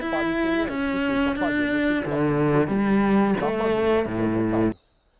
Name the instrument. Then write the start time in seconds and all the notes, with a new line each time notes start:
cello
0.00 E4
0.68 C#4
1.36 D4
2.05 D3
2.67 G3
3.40 A3
4.05 A2